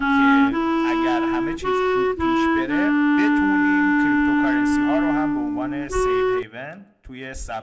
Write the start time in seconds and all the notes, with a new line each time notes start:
0.00 C#4
0.50 E4
1.61 F#4
2.16 E4
2.66 D4
5.89 F#4